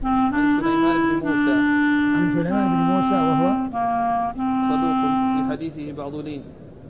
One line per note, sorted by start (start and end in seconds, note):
0.02 0.31 C4
0.31 0.60 D4
0.60 1.22 E4
1.22 2.46 D4
2.47 3.71 C4
3.71 4.32 A#3
4.35 5.57 C4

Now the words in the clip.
عن سليمان بن موسى. عن سليمان بن موسى وهو صدوق في حديثه بعض لين.